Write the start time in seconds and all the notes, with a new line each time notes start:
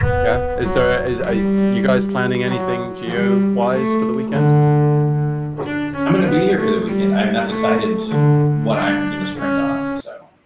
0.01 B3
0.62 F#3
1.26 G3
2.48 F#3
3.13 G3
3.74 A3
4.34 D3
5.66 D4
5.93 C#4
6.26 B3
6.57 A3
6.88 G3
7.50 A3
8.11 D3
8.74 D4
9.38 C#4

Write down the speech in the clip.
Yeah. Is there is are you guys planning anything geo wise for the weekend? I'm going to be here for the weekend. I have not decided what I'm going to sprint on. So,